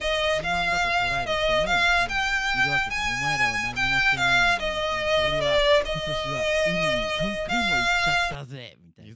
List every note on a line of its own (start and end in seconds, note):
0.00 0.42 D#5
0.43 1.26 F5
1.26 1.66 D#5
1.66 2.08 F5
2.08 2.90 G5
2.90 3.73 G#5
3.76 4.17 G5
4.17 4.58 F5
4.59 5.41 D#5
5.41 5.82 D5
5.85 7.48 D#5
7.48 8.31 F5